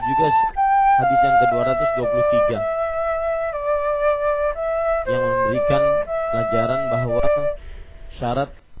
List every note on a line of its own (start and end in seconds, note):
0.00 0.50 A5
0.55 1.02 G5
1.02 1.51 F5
1.51 2.01 E5
2.01 2.52 D5
2.53 3.52 E5
3.52 4.53 D5
4.54 5.04 E5
5.06 5.53 C5
5.53 6.04 D5
6.06 7.07 E5
7.07 7.57 D5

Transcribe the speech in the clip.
juga hadis yang ke-223 yang memberikan pelajaran bahwa syarat